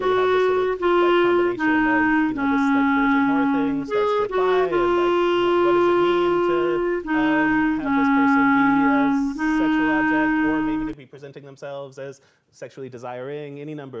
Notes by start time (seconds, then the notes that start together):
0.00 F#4
0.79 F4
1.56 D#4
2.33 C#4
3.87 G#4
4.29 F#4
4.68 F4
7.03 D#4
7.81 C#4
9.35 D#4